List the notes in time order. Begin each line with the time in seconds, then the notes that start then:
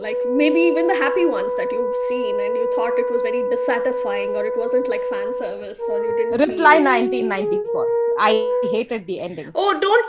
0.00 B4
5.78 A#4
6.42 F#4
7.34 G#4
7.64 A#4
8.22 B4